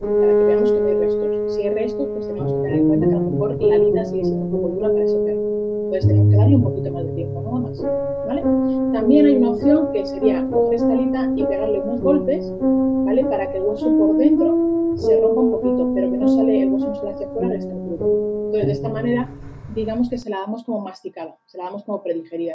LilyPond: \new Staff \with { instrumentName = "tuba" } { \time 4/4 \tempo 4 = 100 gis1 | cis8 dis8 f8 cis8 gis8 fis8 f8 fis8 | gis2 gis,4 cis4~ | cis4 cis'4 c'4 gis4 |
cis'4 c'8 ais8 c'4 cis'4 | fis4 c'4 cis'4 dis'4 | e'4 a4 b4 c'4 | cis'4 fis4 gis4 cis4 | }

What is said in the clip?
para que veamos que no hay restos. Si hay restos, pues tenemos que tener en cuenta que a lo mejor la alita sigue siendo un poco dura para ese perro. Entonces tenemos que darle un poquito más de tiempo, nada más. ¿Vale? También hay una opción que sería coger esta alita y pegarle unos golpes, ¿vale? Para que el hueso por dentro se rompa un poquito, pero que no sale, el hueso no sale hacia afuera al estar crudo. Entonces, de esta manera, digamos que se la damos como masticada, se la damos como predigerida.